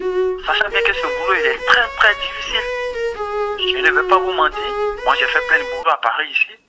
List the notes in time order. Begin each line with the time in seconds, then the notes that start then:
0.00 F#4
0.46 G#4
0.71 A#4
0.92 B4
1.35 A#4
1.58 B4
1.82 C#5
2.50 B4
2.94 A#4
3.15 G#4
3.58 F#4
4.52 G#4
4.97 B4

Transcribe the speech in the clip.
Sachant bien que ce boulot, il est très très difficile. Je ne vais pas vous mentir, moi j'ai fait plein de boulot à Paris ici,